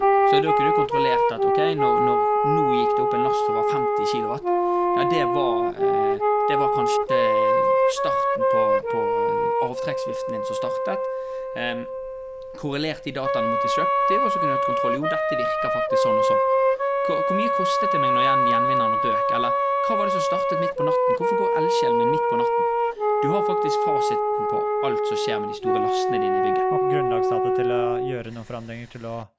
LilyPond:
\new Staff \with { instrumentName = "saxophone" } { \time 4/4 \tempo 4 = 68 g'8 gis'8 ais'8 g'8 gis'2~ | gis'4 f'4. g'8 gis'4 | c''4 cis''8 c''8 ais'4 c''4~ | c''2. cis''4~ |
cis''4 dis''4 c''4 cis''4~ | cis''2.~ cis''8 b'8 | ais'2 gis'2~ | gis'4 fis'2. | }